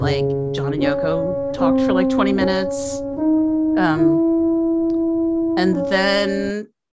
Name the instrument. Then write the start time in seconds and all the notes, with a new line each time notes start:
tuba
0.00 C#3
0.79 C#4
1.57 C4
2.38 C#4
3.17 D#4
3.96 E4
5.72 C#4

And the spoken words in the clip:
like John and Yoko talked for like 20 minutes. Um, and then